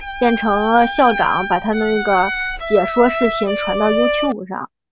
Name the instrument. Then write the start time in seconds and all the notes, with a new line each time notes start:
violin
0.00 G5
1.72 F#5
2.60 E5
3.46 D5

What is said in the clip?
变成了校长把他的那个解说视频传到 YouTube 上，